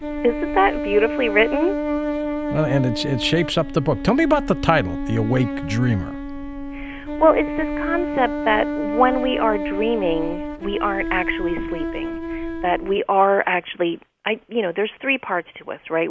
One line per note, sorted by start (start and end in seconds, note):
0.00 3.53 D4
3.53 7.05 C#4
7.05 10.58 D4
10.60 12.95 E4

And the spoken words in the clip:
Isn't that beautifully written? Well, and it, it shapes up the book. Tell me about the title, The Awake Dreamer. Well, it's this concept that when we are dreaming, we aren't actually sleeping that we are actually I you know there's three parts to us, right?